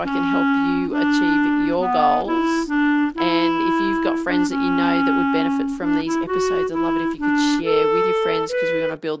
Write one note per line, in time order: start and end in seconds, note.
0.03 0.90 C#4
0.90 1.78 D4
1.78 2.23 B3
2.25 2.66 E4
2.66 3.11 D4
3.14 4.26 E4
4.26 4.48 D4
4.48 5.80 C#4
5.80 6.02 D4
6.04 6.25 E4
6.25 6.70 F#4
6.70 7.15 E4
7.18 7.62 D4
7.62 8.49 A4
8.49 8.93 B4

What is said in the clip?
I can help you achieve your goals. And if you've got friends that you know that would benefit from these episodes, I'd love it if you could share with your friends because we want to build